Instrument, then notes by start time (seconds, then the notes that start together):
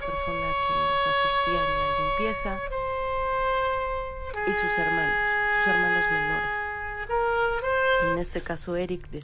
oboe
0.00 C#5
2.70 C5
4.33 G#4
7.09 A#4
7.62 C5